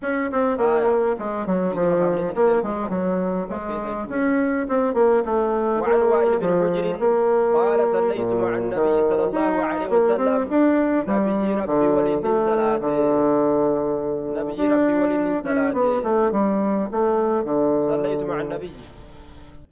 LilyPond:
\new Staff \with { instrumentName = "bassoon" } { \time 4/4 \tempo 4 = 103 cis'8 c'8 ais4 gis8 fis8 f4 | ais8 gis8 fis4 gis4 cis'4 | c'8 ais8 a4 ais4 f4 | ais2 ais,4 dis4 |
dis'4 ais8 c'8 d'4 g4 | d4 a4 d2~ | d4 d'4. cis'8 b8 a8 | g4 a4 d2 | }